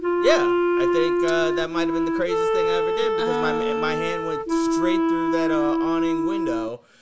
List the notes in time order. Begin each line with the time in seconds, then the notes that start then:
0.00 F4
1.68 E4
2.25 A4
4.46 E4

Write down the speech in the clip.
yeah, I think uh, that might have been the craziest thing I ever did because my Um. my hand went straight through that uh, awning window